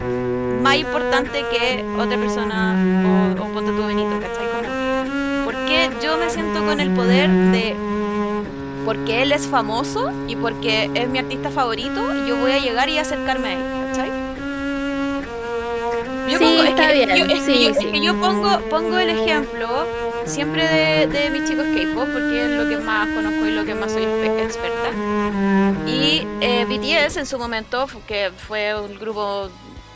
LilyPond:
\new Staff \with { instrumentName = "cello" } { \time 4/4 \tempo 4 = 71 b,4 b8 ais8 gis4 fis4 | gis4 ais8 c'8 cis'8 c'8 ais8 gis8 | fis4 gis4 cis2~ | cis2 cis'4 c'4~ |
c'4 cis'4 ais4 c'4 | cis'4 gis4 a4 ais4 | dis4 dis'4 d'4 dis'4 | a4 ais8 gis8 g8 dis8 gis4 | }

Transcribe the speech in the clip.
más importante que otra persona o, o ponte tu Benito, ¿cachai? Como, ¿por qué yo me siento con el poder de porque él es famoso y porque es mi artista favorito, yo voy a llegar y acercarme a él, ¿cachai? Yo Sí, es está que- bien, yo- es que sí, yo- es sí. que yo pongo, pongo el ejemplo siempre de, de mis chicos K-pop, porque es lo que más conozco y lo que más soy experta. Y eh, BTS en su momento, que fue un grupo